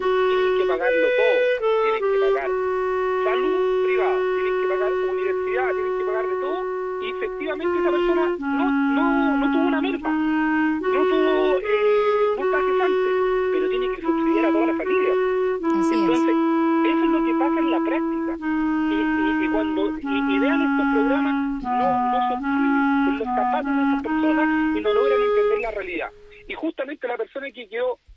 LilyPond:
\new Staff \with { instrumentName = "clarinet" } { \time 4/4 \tempo 4 = 75 fis'4 b'4 a'8 g'8 fis'4~ | fis'1~ | fis'4. f'4 cis'4.~ | cis'8 dis'4 fis'4 gis'4 fis'8~ |
fis'4. e'4 fis'4 e'8~ | e'2. dis'4~ | dis'4 cis'2 b4 | cis'4 b8 cis'8 dis'4 gis'4 | }